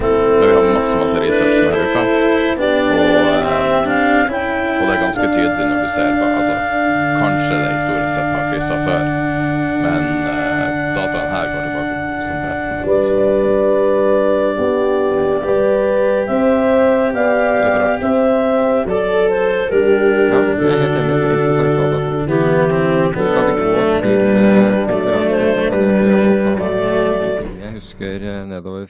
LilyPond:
<<
  \new Staff \with { instrumentName = "clarinet" } { \time 4/4 \tempo 4 = 70 a'4. b'8 c''4 d''4 | e''8 f''8 g''4 f''2~ | f''2 fis''2~ | fis''2. d''4~ |
d''2. e''4 | f''4 e''4 d''8 c''8 ais'4 | a'2 g'4 a'4 | b'4 d''8 c''8 b'4 d''4 | }
  \new Staff \with { instrumentName = "horn" } { \time 4/4 e'2 a'4 g'4~ | g'4 a'2.~ | a'1~ | a'2. b'4~ |
b'4 g'4 b'4 c''4 | d''4 c''4 a'4 g'4 | fis'2 e'4 d'4~ | d'2. fis'4 | }
  \new Staff \with { instrumentName = "cello" } { \time 4/4 c'4. d'8 e'4 d'4 | c'8 d'8 e'4 d'2~ | d'1~ | d'1~ |
d'2 g'2~ | g'2 a'4 d'4~ | d'2 b8 c'8 b8 a8 | g4 a4 g4 a4 | }
  \new Staff \with { instrumentName = "tuba" } { \time 4/4 a2. b4 | c'4 cis'4 d'2 | d1~ | d2. g4~ |
g4 b4 g4 c'4 | b4 c'4 fis4 g4 | d2 e4 fis4 | g4 fis4 g4 fis4 | }
>>